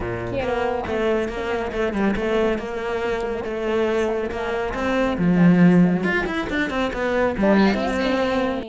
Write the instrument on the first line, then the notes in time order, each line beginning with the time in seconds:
cello
0.00 A#2
0.41 A#3
0.86 A3
1.28 A#3
1.71 A3
1.93 G3
2.16 A3
2.58 A#3
3.44 A3
4.30 A#3
4.73 C4
5.17 F3
6.03 F4
6.26 E4
6.49 D4
6.69 C4
6.93 B3
7.37 G3
7.74 C4